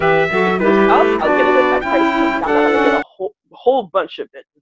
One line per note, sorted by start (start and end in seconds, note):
0.00 0.29 E3
0.00 0.29 G4
0.00 0.29 B4
0.00 0.59 E5
0.30 0.60 F#3
0.30 0.61 F#4
0.30 0.60 A4
0.59 0.89 G3
0.59 1.22 E4
0.59 1.21 G4
0.59 1.20 B4
0.89 1.20 A3
1.21 1.82 B3
1.21 1.82 D4
1.21 1.82 F#4
1.21 1.81 D5
1.81 2.43 C#4
1.81 2.42 E4
1.81 2.41 G5
2.42 2.71 D4
2.42 3.02 D4
2.42 3.02 A4
2.42 3.02 F#5
2.71 3.01 C#4